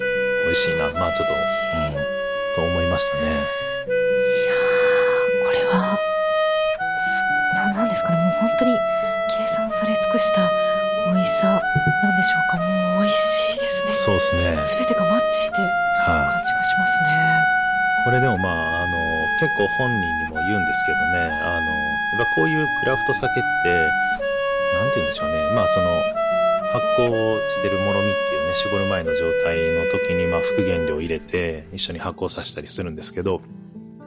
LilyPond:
\new Staff \with { instrumentName = "clarinet" } { \time 4/4 \tempo 4 = 62 b'4 e''4 cis''2 | b'2 dis''4 fis''4 | e''2 dis''4. e''8 | fis''4 dis''4 cis''4 dis''4 |
f''4 fis''2 gis''4~ | gis''4 fis''4 gis''2 | fis''4 cis''4 dis''4 e''8 dis''8 | cis''2 b'2 | }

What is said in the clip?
美味しいな。まあちょっと、うん、と思いましたね。いやー、これは、す、な、なんですかね。もう本当に計算され尽くした美味しさなんでしょうか。もう美味しいですね。そうですね。すべてがマッチしてる感じがしますね。はいこれでもまあ、あの、結構本人にも言うんですけどね、あの、やっぱこういうクラフト酒って、なんて言うんでしょうね。まあその、発酵してるもろみっていうね、絞る前の状態の時に、まあ副原料入れて一緒に発酵させたりするんですけど、